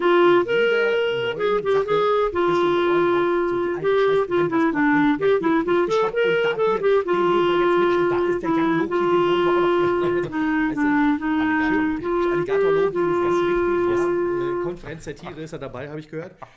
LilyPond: \new Staff \with { instrumentName = "clarinet" } { \time 4/4 \tempo 4 = 130 f'4 ais'2 gis'8 g'8 | gis'4 f'2.~ | f'16 g'4 f'8 e'8 d'4 g'8 e'16~ | e'16 f'8 a'8 ais'4 a'8 g'8 f'8.~ |
f'2~ f'16 e'4 f'8.~ | f'2~ f'16 dis'4 d'8.~ | d'16 dis'4.~ dis'16 f'4 g'4 | f'1 | }